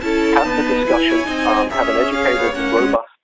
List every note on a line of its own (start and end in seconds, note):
0.00 0.42 C#4
0.00 0.43 E4
0.00 0.43 A4
0.00 0.85 A5
0.42 0.85 B3
0.42 0.85 D#4
0.42 1.07 B4
0.85 1.27 E4
0.85 1.23 E4
0.85 1.69 G#5
1.08 1.26 C#5
1.23 1.69 C4
1.23 1.65 D#4
1.23 1.68 D#5
1.69 2.36 C#4
1.69 2.54 G#4
1.69 2.96 C#5
1.69 2.11 E5
2.11 2.53 F5
2.37 2.54 B3
2.54 2.75 A#3
2.54 2.96 C#4
2.54 2.96 F#5
2.78 2.96 G#3